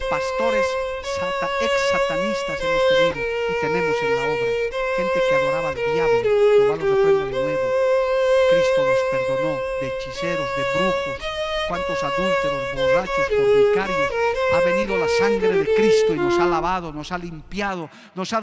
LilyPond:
\new Staff \with { instrumentName = "violin" } { \time 4/4 \tempo 4 = 115 c''2 cis''2~ | cis''4 c''4 ais'2~ | ais'4 c''2 ais'4 | gis'4 g'4 c''2~ |
c''2.~ c''8 cis''8~ | cis''4. dis''4 cis''4.~ | cis''8 c''8 cis''8 gis'4 cis''8 ais'8 c''8~ | c''8 ais'4 a'16 g'16 a'4 f'4 | }